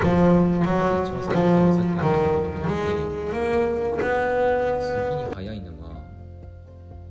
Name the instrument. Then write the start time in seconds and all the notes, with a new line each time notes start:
double bass
0.02 F3
0.65 F#3
1.34 F3
2.01 D#3
2.67 G#3
3.32 A#3
4.01 B3